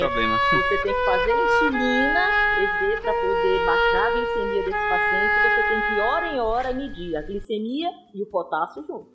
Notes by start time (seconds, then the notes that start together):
0.00 C#5
0.86 B4
1.28 A#4
1.72 G#4
3.03 A#4
4.70 G#4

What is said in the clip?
problema. Você tem que fazer insulina e ver para poder baixar a glicemia desse paciente. Você tem que, hora em hora, medir a glicemia e o potássio junto.